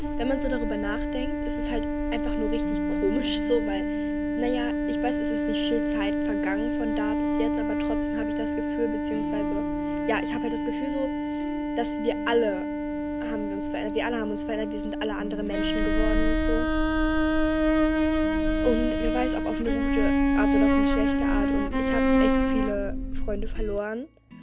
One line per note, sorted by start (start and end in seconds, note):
0.00 15.51 D4
15.51 19.65 D#4
19.66 21.71 C#4
21.71 22.74 C4